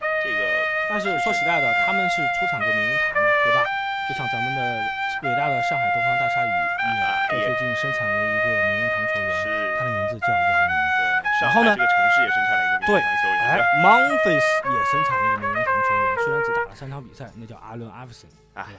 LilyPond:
\new Staff \with { instrumentName = "trumpet" } { \time 4/4 \tempo 4 = 115 dis''2 f''2~ | f''4 dis''4 d''4 g''4~ | g''2 f''2~ | f''4 g''4 dis''2~ |
dis''2.~ dis''8 f''8~ | f''8 fis''4 gis''4 f''4 fis''8~ | fis''8 gis''4. f''4 dis''4 | cis''4 c''8 cis''16 dis''16 c''4 ais'4 | }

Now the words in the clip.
这个。但是说实在的，嗯、他们是出产过名人堂的，对吧？就像咱们的伟大的上海东方大鲨鱼啊，在最近生产了一个名人堂球员，是他的名字叫姚明。对，然后呢，这个城市也生产了一个名人堂球员。哎，Memphis 也生产了一个名人堂球员，虽然只打了三场比赛，那叫阿伦·艾弗森，对吧？